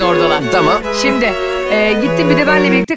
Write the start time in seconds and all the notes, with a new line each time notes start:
0.00 B3 F4 G#4 C#5
0.39 A3 F#4 C#5 F#5
0.81 G#3 G#4 B4 E5
1.21 A#3 F#4 C#5
1.63 B3 D#5
1.85 G#4 B4
1.92 A4
2.02 E3 G#4 C#5
2.43 F#3 F#4 A#4
2.66 E4